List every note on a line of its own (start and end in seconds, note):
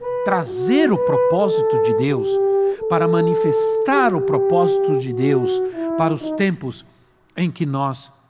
0.00 0.46 B4
0.46 0.92 F#4
0.92 1.38 B4
1.38 2.07 A4
2.07 2.76 G4
2.79 3.91 A4
3.91 4.02 G4
4.02 4.13 F#4
4.13 5.04 G4
5.05 5.72 F#4
5.72 6.18 E4
6.21 6.44 D#4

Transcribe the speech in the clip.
trazer o propósito de Deus, para manifestar o propósito de Deus para os tempos em que nós